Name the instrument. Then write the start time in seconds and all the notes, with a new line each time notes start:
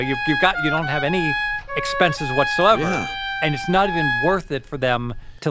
oboe
0.00 G#5
0.53 F5
0.81 F#5
1.06 G#5
1.67 C#5
2.17 G#5
2.74 G5
3.83 G#5